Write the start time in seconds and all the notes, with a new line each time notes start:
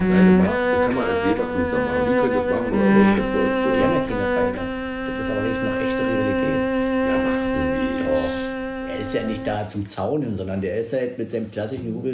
0.00 F#3
0.46 B3
0.92 A#3
1.36 B3
2.72 G3
3.18 C4
4.09 B3
4.56 C4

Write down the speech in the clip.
Nein, das, macht, das kann man als Leverkusener machen. Die können das machen oder Nee, als Wolfsburg. Die haben ja keine Feinde. Das ist aber wenigstens noch echte Rivalität. Ja, machst du nicht. Doch. Er ist ja nicht da zum Zaunen, sondern der ist halt mit seinem klassischen Jubel